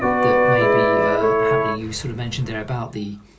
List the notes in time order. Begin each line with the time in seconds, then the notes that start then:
0.00 B3 F#4 B4 D5
0.59 G#3 E4
1.19 A3 A4 C#5